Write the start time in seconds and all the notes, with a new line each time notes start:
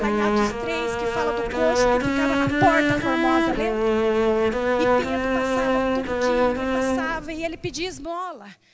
0.00 G#3
0.50 A#3
1.51 B3
2.01 C#4
2.50 D4
3.00 E4
3.55 A3
4.52 B3
5.03 C4
6.06 B3
6.55 C4